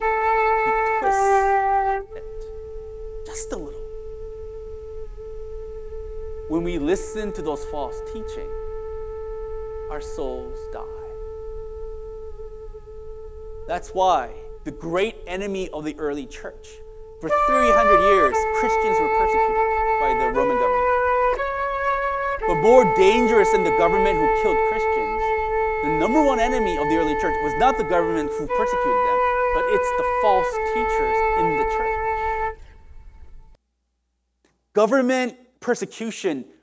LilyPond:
\new Staff \with { instrumentName = "flute" } { \time 4/4 \tempo 4 = 59 a'4 g'4 a'2~ | a'1~ | a'1~ | a'1~ |
a'4 d''4 a'2 | b'4 cis''4 a'2~ | a'1 | b'2 a'2 | }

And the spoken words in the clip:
he twists it just a little. When we listen to those false teachings, our souls die. That's why the great enemy of the early church, for 300 years, Christians were persecuted by the Roman government. But more dangerous than the government who killed Christians, the number one enemy of the early church was not the government who persecuted them, but it's the false teachers in the church. Government persecution